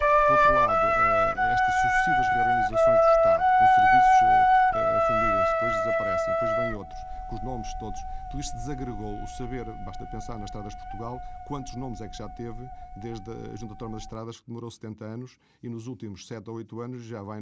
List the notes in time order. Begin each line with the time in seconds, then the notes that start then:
0.00 D5
0.67 E5
1.35 F#5
2.71 E5
3.37 F#5
4.72 E5
6.74 F#5